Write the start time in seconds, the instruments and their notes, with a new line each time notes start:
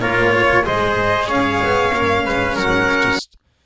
0.00 double bass A#3, cello F4, trumpet A#4, violin C#5
0.33 trumpet C#5
0.64 double bass G#3, cello G#4, trumpet C5, violin D#5
1.26 double bass C#4, trumpet C#5, violin F5
1.63 double bass B3
1.93 double bass A#3, cello C#4
2.25 double bass G#3, trumpet B4
2.55 double bass F#3, trumpet A#4, violin F#5